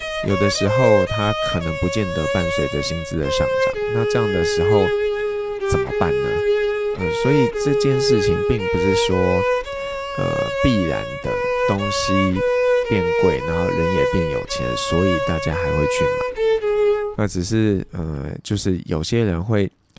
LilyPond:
\new Staff \with { instrumentName = "violin" } { \time 4/4 \tempo 4 = 112 dis''8 cis''8 dis''16 c''8. dis''4 cis''4~ | cis''2 c''4 gis'4~ | gis'2~ gis'8 g'8 gis'4~ | gis'4 ais'4 gis'2 |
ais'4 b'4 cis''2~ | cis''4 b'4 cis''4 b'4 | ais'4 b'2 cis''4~ | cis''4 b'4. a'8 gis'4 | }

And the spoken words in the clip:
有的时候，它可能不见得伴随着薪资的上涨。那这样的时候怎么办呢？呃，所以这件事情并不是说，呃，必然的东西。变贵，然后人也变有钱，所以大家还会去买。那只是呃，就是有些人会